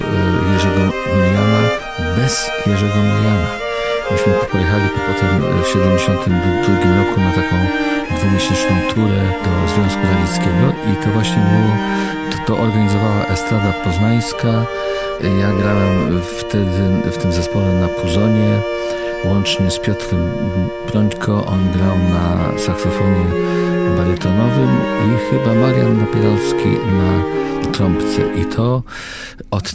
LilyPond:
<<
  \new Staff \with { instrumentName = "violin" } { \time 4/4 \tempo 4 = 67 dis''4. f''8 g''4 f''4~ | f''4 g''8 f''8 dis''4 f''4 | g''4 gis''4 f''2 | g''2 f''2 |
d''4 dis''4 d''2~ | d''1 | dis''4 c''4 cis''4 dis''8 cis''8 | c''4 ais'2 gis'4 | }
  \new Staff \with { instrumentName = "violin" } { \time 4/4 ais'4 c''8 d''8 dis''2 | d''8 c''8 ais'4 c''4 ais'4~ | ais'4 c''4 ais'2~ | ais'1~ |
ais'4 c''4 ais'2~ | ais'1~ | ais'4 gis'2 ais'4~ | ais'8 gis'4. g'4 dis'4 | }
  \new Staff \with { instrumentName = "viola" } { \time 4/4 g'4. gis'8 ais'4 c''4 | ais'8 gis'8 g'2 f'4 | dis'8 d'8 dis'4 d'2 | dis'2 d'2 |
g'4 f'2.~ | f'1 | dis'2 f'4 dis'4~ | dis'8 f'16 fis'16 f'4 dis'8 cis'8 c'4 | }
  \new Staff \with { instrumentName = "cello" } { \time 4/4 dis'8 d'8 c'4 ais4 gis4 | ais4 dis'8 d'8 c'4 d'4 | dis'4 c'4 ais8 gis8 g8 f8 | dis8 f8 g8 dis8 ais2~ |
ais4 a4 ais2~ | ais1 | g4 gis8 g8 f4 g4 | gis4 cis4 dis4 gis,4 | }
>>